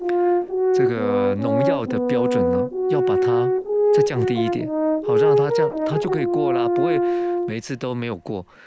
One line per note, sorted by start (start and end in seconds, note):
0.00 0.46 F4
0.48 0.94 F#4
0.94 1.36 B3
1.36 1.82 C#4
1.85 2.71 B3
2.71 3.63 F#4
3.65 4.10 G#4
4.14 4.34 F#4
4.34 4.57 F4
4.58 5.02 D#4
5.02 5.48 G#4
5.48 5.71 A#4
5.71 5.91 D#4
5.91 6.03 G#4
6.07 6.17 F#4
6.17 7.55 F4